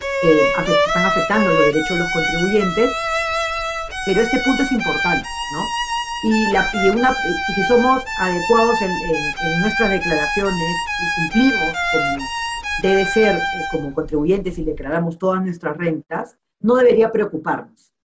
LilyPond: \new Staff \with { instrumentName = "violin" } { \time 4/4 \tempo 4 = 138 cis''4. d''8 e''4 cis''4 | fis''2 e''2~ | e''4 fis''2 g''4 | ais''2~ ais''8 a''8 g''8 f''8 |
g''2~ g''8 a''4.~ | a''4 gis''8 g''4. gis''4 | ais''4 gis''4 g''4 f''4 | ais''4 gis''8 g''2~ g''8 | }